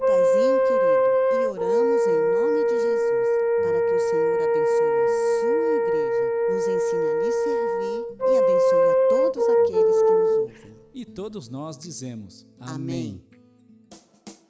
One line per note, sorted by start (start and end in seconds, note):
0.00 1.56 C5
1.57 8.19 A#4
8.19 9.36 C5
9.36 9.73 A#4
9.73 10.51 A4